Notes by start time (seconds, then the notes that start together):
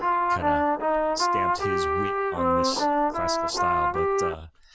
0.00 F4
0.40 D4
0.80 D#4
1.19 F4
1.59 G4
2.36 C4
2.79 D4
3.13 E4
3.57 F4
3.94 G4